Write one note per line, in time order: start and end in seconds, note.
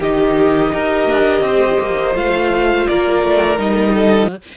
0.00 0.72 D#3
0.00 0.72 D#4
0.00 0.71 G4
0.00 2.16 D#5
0.72 1.09 D#4
0.72 2.13 G4
0.72 1.44 A#4
1.09 1.40 D4
1.40 1.76 C4
1.40 2.89 C5
1.80 2.15 A#3
2.13 2.86 A3
2.13 3.56 F4
2.13 2.87 F5
2.87 3.23 A#3
2.87 3.94 A#4
2.87 3.58 D5
3.23 3.58 A3
3.57 4.28 G3
3.57 4.28 D#4
3.57 4.28 D#5
3.94 4.28 A4